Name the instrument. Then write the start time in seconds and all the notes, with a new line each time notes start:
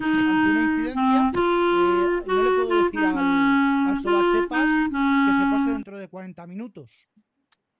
clarinet
0.00 D#4
0.93 C4
1.32 F4
2.25 F#4
2.67 F4
2.93 D#4
3.13 C#4
4.03 F4
4.50 D#4
4.90 C#4